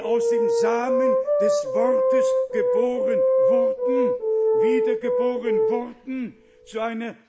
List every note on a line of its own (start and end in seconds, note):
0.00 0.83 A#4
0.83 1.24 C5
1.24 1.64 D5
1.64 2.48 C5
2.50 2.92 B4
2.94 3.77 C5
3.77 4.19 B4
4.19 5.01 A4
5.01 5.43 B4
5.43 5.85 A4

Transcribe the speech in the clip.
aus dem Samen des Wortes geboren wurden, wiedergeboren wurden zu einer